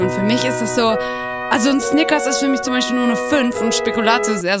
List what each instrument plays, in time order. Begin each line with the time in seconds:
0.00 tuba B2, trombone D#4, horn F#4, trumpet B4
0.86 tuba B3, trombone F#4, horn B4, trumpet D#5
1.77 tuba A#3, horn C#5, trumpet F#5
2.63 tuba B3, horn B4, trumpet D#5
3.51 tuba A#3, trombone G#4, trumpet E5
3.97 tuba G#3